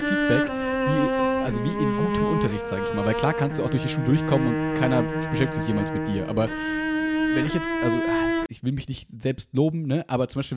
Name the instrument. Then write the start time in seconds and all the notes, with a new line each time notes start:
cello
0.00 D4
0.46 C4
1.49 G#3
2.49 A#3
3.50 D#3
6.47 D#4
7.48 E4